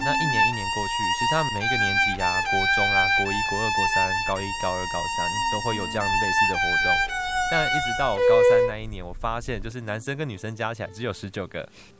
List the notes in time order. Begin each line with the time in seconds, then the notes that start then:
0.00 A5
0.53 A#5
1.60 G5
2.19 A5
2.45 G5
3.25 A5
4.35 A#5
6.00 A5
6.53 G5
7.08 F#5
8.17 B4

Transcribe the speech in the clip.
那一年一年过去，其实他们每一个年级啊，国中啊，国一、国二、国三、高一、高二、高三，都会有这样类似的活动。嗯、但一直到我高三那一年，我发现就是男生跟女生加起来只有十九个。